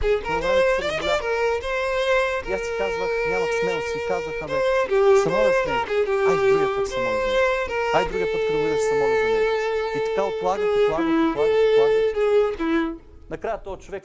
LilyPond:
\new Staff \with { instrumentName = "violin" } { \time 4/4 \tempo 4 = 148 gis'8 ais'8 c''4 d''16 dis''16 d''8 ais'4 | c''2 ais'2~ | ais'2. c''4 | g'4 c''4 ais'8 gis'8 g'4~ |
g'4 c''2 ais'4 | a'1~ | a'2 gis'4 e'4 | a'2 gis'4 e'4 | }